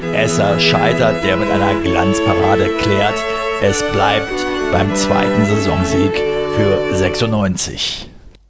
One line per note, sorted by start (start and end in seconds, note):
0.00 1.22 E3
0.00 1.20 B3
0.00 1.20 G#4
0.00 1.84 E5
1.20 1.81 G#3
1.20 3.04 E4
1.20 1.82 B4
1.81 3.64 A3
1.81 2.74 A4
1.81 2.41 C#5
2.41 3.63 E5
2.74 3.05 B4
3.06 4.30 A4
3.06 3.64 C#5
3.64 3.95 D4
3.64 4.26 D5
3.64 4.87 F#5
3.96 4.27 C#4
4.28 4.59 B3
4.28 5.48 D4
4.28 4.88 F#4
4.59 4.88 A3
4.88 5.47 G3
4.88 5.48 B4
4.88 6.10 E5
5.47 6.09 A3
5.47 6.09 C#4
5.47 7.32 A4
6.12 7.34 D3
6.12 7.35 F#4
6.12 7.36 D5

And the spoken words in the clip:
Esser scheitert, der mit einer Glanzparade klärt. Es bleibt beim zweiten Saisonsieg für 96.